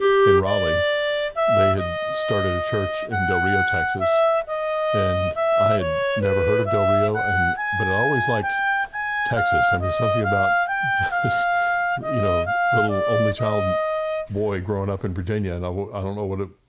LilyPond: \new Staff \with { instrumentName = "clarinet" } { \time 4/4 \tempo 4 = 135 g'4 d''2 e''4 | dis''2. fis''4~ | fis''4 e''4 dis''2 | e''4 cis''4 b'4 e''4 |
fis''4 gis''2 g''4 | gis''4 f''4 dis''4 f''4 | g''4 f''2 dis''4 | f''4 d''4 dis''2 | }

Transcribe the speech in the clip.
in Raleigh. They had started a church in Del Rio, Texas, and I had never heard of Del Rio, and but I always liked Texas. I mean, something about this, you know, little only child boy growing up in Virginia, and I, I don't know what it